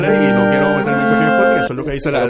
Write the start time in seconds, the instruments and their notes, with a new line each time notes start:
0.00 double bass G3, horn D4, clarinet A#4 G5
0.83 double bass A3, horn C4, clarinet C5 F5